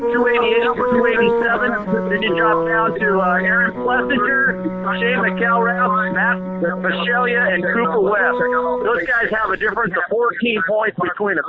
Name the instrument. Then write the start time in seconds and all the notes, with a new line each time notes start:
bassoon
0.00 A#3
0.76 B3
1.14 A#3
1.48 G#3
1.85 F#3
2.24 E3
2.98 F#3
3.72 B2
4.45 F#3
8.16 B3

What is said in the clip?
288 to 287. Then you drop down to uh, Aaron Plessinger, Shane McElrath, Matt Bisceglia, and Cooper Webb. Those guys have a difference of 14 points between them.